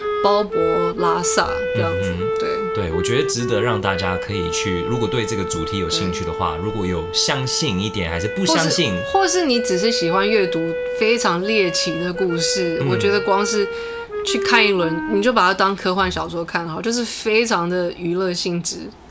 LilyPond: \new Staff \with { instrumentName = "clarinet" } { \time 4/4 \tempo 4 = 126 gis'4 a'4 gis'8 a'8 b'4~ | b'8 a'4. g'4 fis'4 | b'4 a'2.~ | a'1~ |
a'4 b'4 cis''2 | b'1 | cis''4. b'16 ais'16 b'4 ais'4~ | ais'4. gis'8 g'4 dis'4 | }